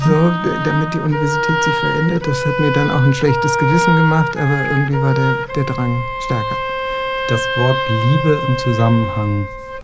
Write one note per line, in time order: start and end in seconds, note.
0.00 1.09 D#4
1.11 2.20 A#4
2.20 3.26 B4
3.26 4.35 A#4
4.35 4.89 G#4
4.92 5.46 A#4
5.48 9.81 C5